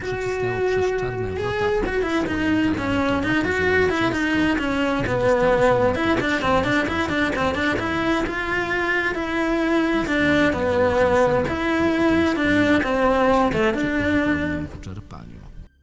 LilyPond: \new Staff \with { instrumentName = "cello" } { \time 4/4 \tempo 4 = 131 fis'2. gis'4 | fis'8 e'8 dis'4 cis'4 dis'8 fis'8~ | fis'8 e'8 dis'4 cis'4 b4~ | b4 e'8 d'8 c'8 d'8 e'8 d'8 |
c'8 d'8 e'4 f'2 | e'2 d'4 b4~ | b4 e'2 d'4 | c'4. a8 d'2 | }